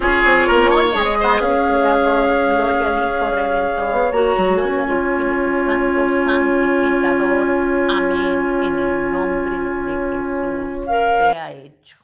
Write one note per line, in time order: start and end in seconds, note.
0.00 0.22 C#4
0.00 0.92 F4
0.00 0.47 G#4
0.00 0.95 C#5
0.24 0.48 C4
0.47 0.94 A#3
0.47 0.70 A#4
0.70 1.17 C#5
0.92 1.40 G#3
0.92 4.11 G#4
0.92 1.40 D#5
1.20 1.41 C5
1.40 3.88 C#4
1.40 11.33 C#5
1.40 4.12 F5
3.91 4.11 B3
4.11 4.35 A#3
4.11 4.84 F#4
4.11 4.56 A#5
4.36 4.60 F#3
4.56 10.82 G#5
4.63 11.33 C#4
4.86 10.88 F4
10.86 11.33 A#4
10.86 11.33 F5